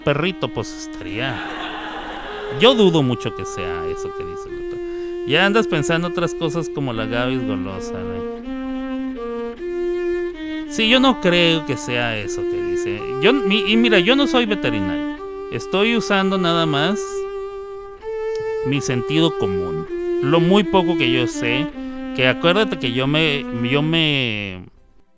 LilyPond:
\new Staff \with { instrumentName = "viola" } { \time 4/4 \tempo 4 = 80 dis'2. gis'4 | g'2 f'2~ | f'4~ f'16 c'4 ais4 c'8.~ | c'16 ais8 f'4 dis'8 d'4.~ d'16~ |
d'16 f'4 g'4 f'8 e'8 d'8.~ | d'16 g'2.~ g'8. | a'4 g'4. f'4 e'8~ | e'8 d'8 c'2 b4 | }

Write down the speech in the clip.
perrito, pues estaría... Yo dudo mucho que sea eso que dice el. Ya andas pensando otras cosas como la Gaby es golosa. ¿eh? Sí, yo no creo que sea eso que dice. Yo, y mira, yo no soy veterinario. Estoy usando nada más mi sentido común. Lo muy poco que yo sé. Que acuérdate que yo me. Yo me.